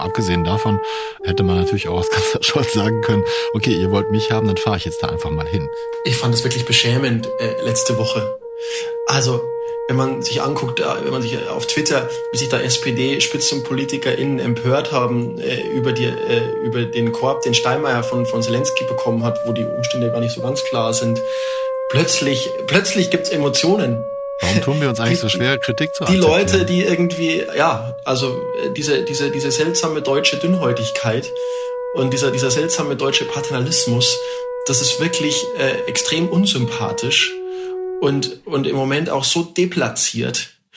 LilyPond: \new Staff \with { instrumentName = "horn" } { \time 4/4 \tempo 4 = 50 a'4 g'8 a'8 ais'4 a'4 | ais'2 c''4 ais'4~ | ais'1~ | ais'4 a'4 ais'4 c''4 |
d''4 c''2 cis''4~ | cis''2.~ cis''8 b'8 | ais'4 cis''4 b'4. ais'8 | b'2~ b'8 ais'8 fis'4 | }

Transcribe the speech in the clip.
Abgesehen davon hätte man natürlich auch als Kanzler Scholz sagen können, okay, ihr wollt mich haben, dann fahre ich jetzt da einfach mal hin. Ich fand es wirklich beschämend äh, letzte Woche. Also wenn man sich anguckt, äh, wenn man sich auf Twitter, wie sich da SPD-SpitzenpolitikerInnen empört haben äh, über die äh, über den Korb, den Steinmeier von von Zelensky bekommen hat, wo die Umstände gar nicht so ganz klar sind. Plötzlich plötzlich gibt's Emotionen. Warum tun wir uns eigentlich die, so schwer, Kritik zu Die Leute, die irgendwie, ja, also äh, diese diese diese seltsame deutsche Dünnhäutigkeit und dieser dieser seltsame deutsche Paternalismus, das ist wirklich äh, extrem unsympathisch und, und im Moment auch so deplatziert.